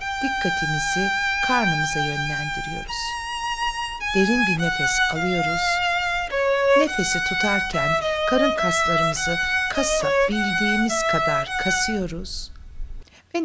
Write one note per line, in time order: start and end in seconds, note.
0.00 2.86 G5
2.88 4.00 A#5
4.00 4.57 G#5
4.59 5.15 F#5
5.15 6.29 F5
6.30 6.86 C#5
6.86 7.72 F#5
7.73 8.01 E5
8.01 8.57 D#5
8.57 9.14 E5
9.16 9.73 F#5
9.73 10.01 D#5
10.01 10.30 C#5
10.31 10.89 F#5
10.89 11.45 E5
11.45 12.03 F#5